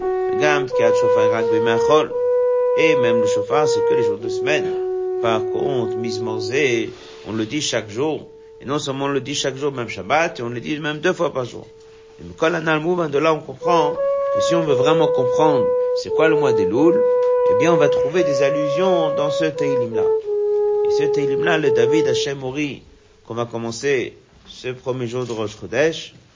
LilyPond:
\new Staff \with { instrumentName = "horn" } { \time 4/4 \tempo 4 = 86 fis'4 b'4 ais'4 b'4~ | b'4 ais'4 fis'2~ | fis'2 a'2~ | a'1~ |
a'2.~ a'8 b'8 | cis''4 b'2 a'4 | b'2 cis''2 | b'8 a'8 gis'2 a'4 | }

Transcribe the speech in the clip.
Et même le chauffard, c'est que les jours de semaine. Par contre, Mizmorzé, on le dit chaque jour. Et non seulement on le dit chaque jour, même Shabbat, et on le dit même deux fois par jour. Et Analmou, de là on comprend que si on veut vraiment comprendre c'est quoi le mois des Loul, eh bien on va trouver des allusions dans ce Teilim-là. Et ce Teilim-là, le David Hashem Ori, qu'on va commencer ce premier jour de Rosh Chodesh,